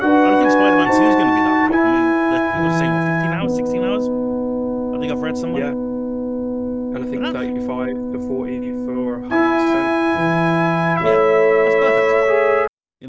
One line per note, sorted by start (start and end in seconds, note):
0.00 0.86 D4
0.00 1.70 F#4
0.00 0.86 B4
0.00 0.42 F#5
0.43 0.85 G#5
0.85 1.68 D#4
0.85 1.26 C5
0.85 1.69 A5
1.26 10.98 B4
1.68 2.52 E4
1.68 3.40 E4
1.68 3.39 G#5
2.55 3.40 E3
3.39 9.30 B3
3.39 9.30 D#4
3.39 9.30 F#5
9.30 10.15 E4
9.30 12.26 E4
9.30 10.96 G#5
10.15 10.99 E3
10.96 12.68 A3
10.96 12.68 C#5
10.96 12.65 E5
12.27 12.68 G#4